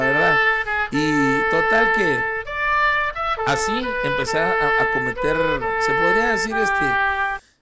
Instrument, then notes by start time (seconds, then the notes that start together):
oboe
0.00 A4
0.65 G#4
0.93 A4
2.45 D5
3.14 E5
3.37 A4
3.81 B4
4.26 A4
5.16 B4
5.60 A4
6.50 G4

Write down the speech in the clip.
¿verdad? Y total que Así empecé a, cometer, se podría decir, este,